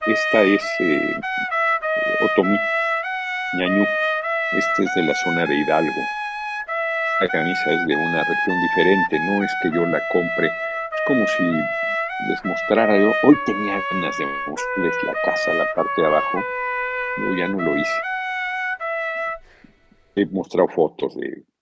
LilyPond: \new Staff \with { instrumentName = "trumpet" } { \time 4/4 \tempo 4 = 99 dis''4 e''4 fis''8 e''8 dis''4 | e''4 fis''4 dis''4 e''4 | fis''4 gis''2 e''4 | fis''4 gis''4 a''4 gis''8 fis''8 |
e''2 dis''4 e''4 | fis''8 e''8 dis''4 cis''2 | b'4 dis''4 cis''4 b'4~ | b'4 e''8. fis''4~ fis''16 e''4 | }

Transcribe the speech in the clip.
Esta es eh, Otomí, Ñañú. Este es de la zona de Hidalgo. La camisa es de una región diferente, no es que yo la compre. Es como si les mostrara yo. Hoy tenía ganas de mostrarles la casa, la parte de abajo. Yo ya no lo hice he mostrado fotos de